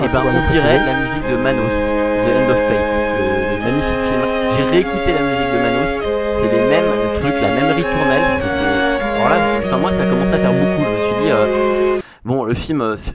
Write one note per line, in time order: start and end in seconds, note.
0.00 1.20 D#4
0.00 3.61 D#4
0.00 1.21 A#4
0.00 1.21 G5
1.21 3.61 G#3
1.21 3.60 C5
1.21 4.82 G#5
3.60 4.81 C4
3.60 8.41 G#4
3.60 4.79 D#5
4.81 6.01 C#4
4.81 6.04 C#5
4.81 5.99 F5
5.99 7.20 G#3
5.99 7.21 C5
5.99 7.19 D#5
7.20 7.80 C#4
7.20 10.79 C#5
7.20 7.81 F5
7.82 8.39 C4
7.82 8.40 G#5
8.39 8.99 A#3
8.39 9.01 C#4
8.39 9.00 F#5
9.00 9.61 G#3
9.00 10.81 A#4
9.00 9.60 F5
9.62 10.80 F#3
9.62 12.01 D#5
10.79 12.00 G#3
10.79 11.42 G#4
10.79 11.98 C5
11.42 12.01 F#4